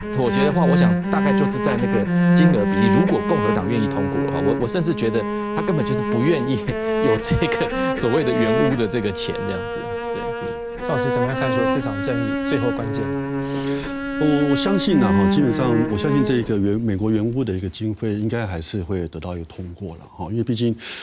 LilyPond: \new Staff \with { instrumentName = "cello" } { \time 4/4 \tempo 4 = 117 gis8 g8 f4 g4 gis8 g8 | f4 g4 gis4 cis4~ | cis4 gis2.~ | gis4 a4 ais4 c'8 ais8 |
a4 ais2.~ | ais4 b4 c'4 cis'4~ | cis'4 cis2 cis'4~ | cis'4 g4 dis4 gis4 | }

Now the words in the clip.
妥协的话，我想大概就是在那个金额比例，如果共和党愿意通过的话，我我甚至觉得他根本就是不愿意有这个所谓的原屋的这个钱这样子。对，赵老师怎么样看说这场战役最后关键？我我相信呢，哈，基本上我相信这个原美国原屋的一个经费应该还是会得到一个通过了，哈，因为毕竟